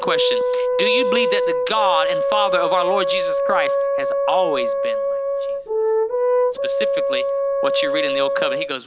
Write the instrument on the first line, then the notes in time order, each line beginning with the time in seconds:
horn
0.00 B4
1.73 C#5
5.66 A4
6.09 B4
6.55 C#5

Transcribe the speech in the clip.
question: Do you believe that the God and Father of our Lord Jesus Christ has always been like Jesus? Specifically, what you read in the Old Covenant." He goes,